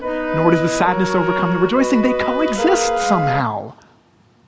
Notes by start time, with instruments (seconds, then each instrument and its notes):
0.00 bassoon B3, clarinet D#4, oboe B4, flute D#5
0.41 clarinet E4
0.84 bassoon F#3, clarinet F#4, oboe A#4, flute C#5
1.71 bassoon B3, oboe B4, flute D#5
2.56 bassoon A#3, clarinet G#4, flute F5
3.00 bassoon G#3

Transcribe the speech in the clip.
nor does the sadness overcome the rejoicing. They coexist somehow.